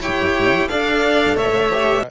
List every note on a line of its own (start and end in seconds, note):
0.00 0.68 E4
0.00 0.68 G4
0.00 0.68 C#5
0.00 0.68 G5
0.68 1.36 D4
0.68 1.71 A4
0.68 1.36 D5
0.68 1.36 F5
1.36 2.03 A3
1.36 2.03 C#5
1.36 2.03 E5
1.71 2.03 G4